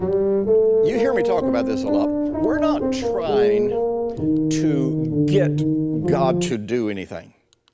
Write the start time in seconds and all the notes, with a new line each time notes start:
0.00 G3
0.46 A3
0.95 A#3
1.40 C4
1.86 D4
2.33 D#4
2.55 D4
2.80 C4
3.02 A#3
3.27 G#3
3.71 A#3
4.17 D#3
5.10 D3
5.56 D#3
6.03 F3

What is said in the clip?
you hear me talk about this a lot. We're not trying to get God to do anything.